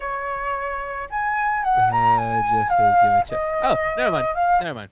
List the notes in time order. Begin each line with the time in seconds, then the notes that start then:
0.00 C#5
1.10 G#5
1.63 F#5
1.91 A#5
2.18 G#5
2.69 F5
3.28 D#5
4.34 F5